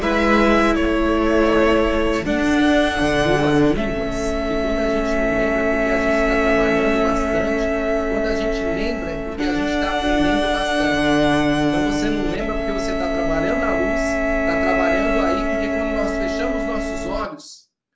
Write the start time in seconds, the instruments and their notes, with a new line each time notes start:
0.00 cello G#3, viola E4, violin B4 E5
0.73 cello A3, violin A4 C#5
2.25 viola D4, cello D4, violin F#5
3.00 cello D3
3.75 cello A3, viola C#4, violin E5
9.37 viola D4, cello D4, violin F#5
10.88 cello D3
12.38 cello A3, viola C#4, violin E5